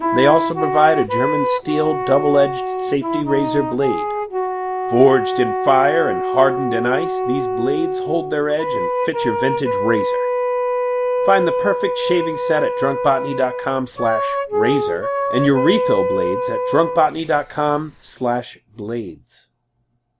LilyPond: \new Staff \with { instrumentName = "saxophone" } { \time 4/4 \tempo 4 = 112 e'4 fis'4 b'4 fis'4~ | fis'4. e'8 dis'4 gis'4 | fis'1~ | fis'1 |
b'4 ais'4 b'2~ | b'1~ | b'2 cis''4 gis'4 | cis''4 b'2. | }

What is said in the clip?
They also provide a German steel double-edged safety razor blade. Forged in fire and hardened in ice, these blades hold their edge and fit your vintage razor. Find the perfect shaving set at drunkbotany.com slash razor and your refill blades at drunkbotany.com slash blades.